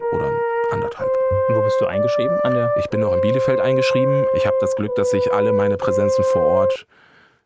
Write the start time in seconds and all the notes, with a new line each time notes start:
0.00 A#4
0.99 C5
1.91 D5
2.90 C5
4.86 B4
5.79 C5